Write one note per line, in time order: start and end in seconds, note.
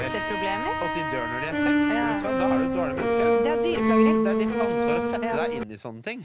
0.00 1.50 D#4
1.50 2.23 D4
2.23 2.98 C4
3.00 3.75 A#3
3.76 4.50 A3
4.50 5.62 A#3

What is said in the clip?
det helt og at de dør når de er seks, Ja. vet du hva? da er du et dårlig menneske. Det er dyreplageri. Det er ditt ansvar å sette Ja. deg inn i sånne ting.